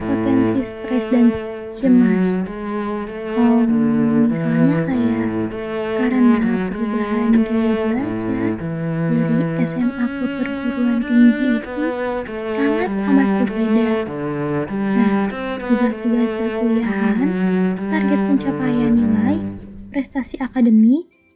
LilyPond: \new Staff \with { instrumentName = "cello" } { \time 4/4 \tempo 4 = 98 a,4 a2 fis4 | gis4 a4 d4 e4 | a,4 a4 gis8 fis8 gis4 | a4 a,4 e2 |
cis'2 d'4 b4 | a4 g4 a4 d4 | g4 c'8 b8 a4. g8 | fis4 g4 d4 g,4 | }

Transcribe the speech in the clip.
potensi stres dan cemas. Um, misalnya kayak karena perubahan gaya belajar dari SMA ke perguruan tinggi itu sangat amat berbeda. Nah, tugas-tugas perkuliahan, target pencapaian nilai, prestasi akademik,